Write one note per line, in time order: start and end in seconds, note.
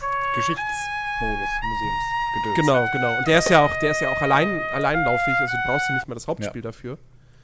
0.00 0.55 C#5
0.56 1.61 G#5
1.61 2.71 A#5
2.73 3.25 F#5
3.25 4.90 D#5
4.93 5.47 F5
5.47 6.02 F#5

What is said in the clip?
Geschichtsmodus, Museumsgedöns. Genau, genau. Und der ist ja auch, der ist ja auch allein, alleinlaufig, also du brauchst ja nicht mal das Hauptspiel dafür.